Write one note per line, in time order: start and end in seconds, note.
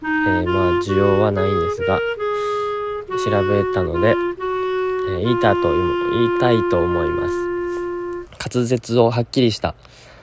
0.02 0.43 D#4
0.43 0.85 F4
0.85 1.28 F#4
1.33 1.77 G#4
1.77 2.16 A#4
2.16 3.03 G#4
3.08 3.90 F#4
3.90 4.34 F4
4.37 5.21 F#4
5.21 8.25 F4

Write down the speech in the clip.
えー、まあ需要はないんですが調べたので、えー、言いたと言いたいと思います滑舌をはっきりした